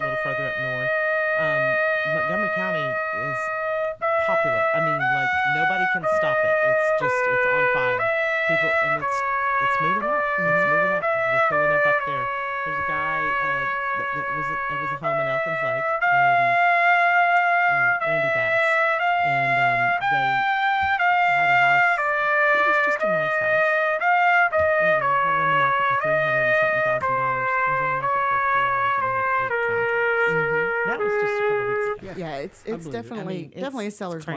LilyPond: \new Staff \with { instrumentName = "trumpet" } { \time 4/4 \tempo 4 = 60 dis''1 | e''4 fis''4 dis''4 b'4 | e''4 cis''4 d''4 e''8 d''8 | cis''2. e''4 |
f''2 e''4 f''4 | g''4 f''4 d''4 dis''4 | f''8 dis''8 cis''4 dis''4 c''4 | cis''4 c''8 ais'4. gis'4 | }